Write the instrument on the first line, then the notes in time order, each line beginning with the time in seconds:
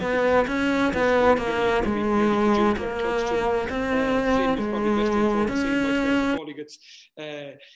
cello
0.00 B3
0.47 C#4
0.93 B3
1.37 A#3
1.85 G#3
2.76 A#3
3.69 C4
4.57 G#3
5.48 C#4